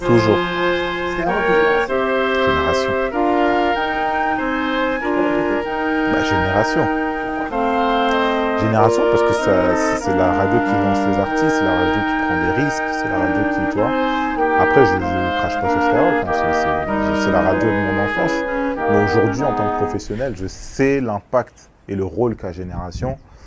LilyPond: <<
  \new Staff \with { instrumentName = "flute" } { \time 4/4 \tempo 4 = 96 gis''2 g''4 e''4~ | e''4 f''4 g''4 gis''4~ | gis''4 g''2. | f''4 dis''4 d''4 dis''4 |
f''2 g''2~ | g''2 gis''4 g''4 | f''2 dis''2 | b'8 ais'8 b'4 ais'4 gis'4 | }
  \new Staff \with { instrumentName = "oboe" } { \time 4/4 c''2 cis''4 c''4~ | c''4 ais'2 c''4 | ais'1 | c''2 ais'4. a'8 |
ais'1~ | ais'2 c''4 g'4 | c''4 ais'8 gis'8 g'4 ais'4 | gis'2 g'4 dis'4 | }
  \new Staff \with { instrumentName = "clarinet" } { \time 4/4 f'2 ais'4 g'4~ | g'4 f'4 dis'2 | f'4 dis'2. | c'2 f'4 dis'4 |
d'2 dis'2~ | dis'1~ | dis'4 d'4 ais4 dis'4~ | dis'4 e'8 cis'8 ais8 b16 cis'16 b4 | }
  \new Staff \with { instrumentName = "bassoon" } { \time 4/4 f2 ais4 c'4~ | c'4 d'4 dis'4 c'4 | d'4 dis'2. | a2 ais4 c'4 |
ais8 gis8 g4 dis2 | dis'4 d'4 c'4 ais4 | gis4 ais4 dis4 g4 | gis4 cis4 dis4 gis,4 | }
>>